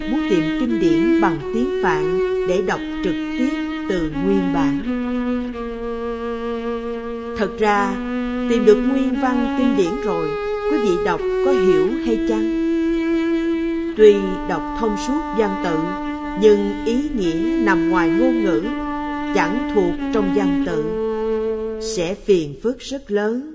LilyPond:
\new Staff \with { instrumentName = "viola" } { \time 4/4 \tempo 4 = 87 dis'4 e'4 fis'2 | dis'2 cis'4 b4 | ais2.~ ais16 b8.~ | b4~ b16 cis'4 gis'4.~ gis'16~ |
gis'16 fis'4 e'2~ e'8.~ | e'16 d'2.~ d'8.~ | d'4 e'2 d'4~ | d'4 cis'4 a2 | }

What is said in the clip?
muốn tìm kinh điển bằng tiếng Phạn để đọc trực tiếp từ nguyên bản. Thật ra, tìm được nguyên văn kinh điển rồi, quý vị đọc có hiểu hay chăng? Tuy đọc thông suốt văn tự, nhưng ý nghĩa nằm ngoài ngôn ngữ, chẳng thuộc trong văn tự, sẽ phiền phức rất lớn.